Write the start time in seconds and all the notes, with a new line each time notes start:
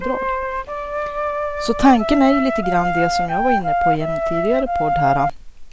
0.00 C5
0.66 D5
1.98 E5
2.62 F5
3.28 G5
3.63 F5
3.98 E5
4.65 F5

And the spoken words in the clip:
drag. Så tanken är ju lite grann det som jag var inne på i en tidigare podd här.